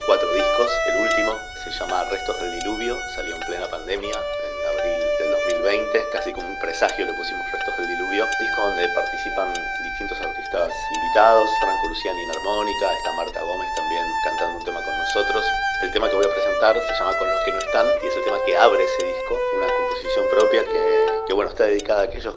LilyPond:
\new Staff \with { instrumentName = "violin" } { \time 4/4 \tempo 4 = 90 d''4 e''4 fis''2~ | fis''2 d''2~ | d''4. g''2~ g''8~ | g''1 |
a''2 ais''2 | a''2 g''2 | d''4 e''4. d''8 c''4~ | c''4 b'4 c''4 a'4 | }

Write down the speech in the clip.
cuatro discos. El último se llama Restos del Diluvio, salió en plena pandemia, en abril del 2020, casi como un presagio le pusimos Restos del Diluvio. Disco donde participan distintos artistas invitados, Franco Luciani en armónica, está Marta Gómez también cantando un tema con nosotros. El tema que voy a presentar se llama Con los que no están y es el tema que abre ese disco, una composición propia que, que bueno, está dedicada a aquellos